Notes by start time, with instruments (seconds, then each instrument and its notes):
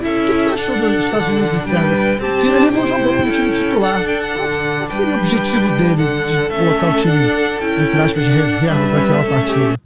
0.00 cello C#4, viola E4, violin A4 E5
0.56 viola D4, cello D4, violin F#5
1.13 cello D3
1.64 cello G3, violin B4 G5
2.18 cello C4, viola C4, violin G4 A5
2.45 viola D4
2.70 cello C3, viola E4, violin C5 G5
3.24 cello C#4, violin A4
3.79 viola D4, cello D4, violin F#5
4.07 violin G5
4.20 violin F#5
4.35 cello D3
4.88 cello G3, violin B4 G5
5.96 cello D3, violin A4 F#5
6.49 cello A3, viola C#4, violin E5
7.05 cello D4, viola D4, violin F#5
7.59 cello C#4, viola E4, violin G5
8.15 viola D4, cello D4, violin F#5
8.69 cello G3, violin B4 E5
8.93 viola C#4
9.08 viola B3
9.21 cello A3, viola C#4, violin A4
9.47 violin G4